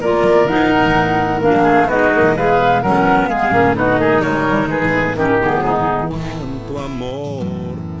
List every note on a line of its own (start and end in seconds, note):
0.00 0.47 A#3
0.00 0.47 F4
0.00 1.63 A#4
0.00 0.47 D5
0.47 1.41 D#4
0.47 1.40 D#4
0.47 1.41 F#5
1.40 1.85 A#3
1.40 1.87 D4
1.40 1.88 F5
1.63 1.87 G#4
1.85 2.09 B3
1.85 2.36 D#4
1.85 2.35 F#4
1.85 2.35 D#5
2.14 2.36 A#3
2.36 2.82 G#3
2.36 2.83 G#4
2.36 2.82 B4
2.36 2.82 F5
2.82 3.28 F#3
2.82 3.31 C#4
2.82 3.29 A#4
2.82 3.27 F#5
3.27 3.51 G#3
3.27 3.50 B3
3.27 3.76 G#4
3.27 3.74 F5
3.50 3.75 A#3
3.50 3.74 C#4
3.74 3.98 B3
3.74 5.14 D#4
3.74 4.00 F#4
3.74 4.21 D#5
3.98 4.22 A#3
3.98 4.21 G#4
4.21 4.49 G#3
4.21 4.68 A#4
4.21 4.68 C#5
4.49 4.65 G3
4.65 5.12 G#3
4.65 5.16 G#4
4.65 5.16 B4
5.14 5.59 D#3
5.14 5.38 C#4
5.14 5.63 G4
5.14 5.41 A#4
5.41 6.11 B3
5.41 6.11 G#4
5.59 6.06 G#2
5.59 6.10 D#4